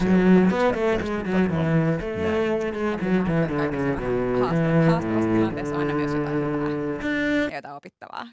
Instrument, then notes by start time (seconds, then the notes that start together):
cello
0.00 F#3
0.50 B3
0.74 A3
1.01 G#3
1.25 F#3
1.49 E3
2.00 A3
2.73 G#3
3.01 F#3
3.27 E3
3.49 D3
3.72 C#3
3.97 B2
4.49 E3
4.99 A2
5.50 D3
7.01 D4